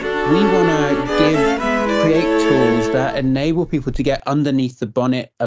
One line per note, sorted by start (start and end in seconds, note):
0.00 0.27 D4
0.00 1.32 D4
0.00 1.05 F#4
0.00 1.05 A4
0.28 0.54 C#4
0.54 0.79 D4
0.79 1.05 C#4
1.05 1.33 B3
1.05 1.32 G#4
1.05 1.32 D5
1.32 1.59 A3
1.32 1.58 C#4
1.32 1.57 A4
1.32 1.45 E5
1.45 1.58 F5
1.57 2.12 G#3
1.57 1.85 B3
1.57 2.10 B4
1.57 1.86 E5
1.85 3.17 E4
1.85 2.12 D5
2.12 3.17 A3
2.12 3.20 A4
2.12 3.17 C#5